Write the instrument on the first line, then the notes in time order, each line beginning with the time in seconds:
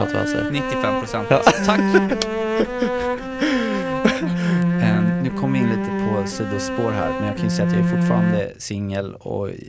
cello
0.00 D4
0.53 C4
1.04 A#3
1.56 G3
2.12 A3
2.65 B3
3.19 C4
4.20 F3
5.29 G3
6.31 C4
7.36 F3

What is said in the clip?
något vänster. 95 procent alltså. Tack! Eh, nu kom vi in lite på sidospår här, men jag kan ju säga att jag är fortfarande singel och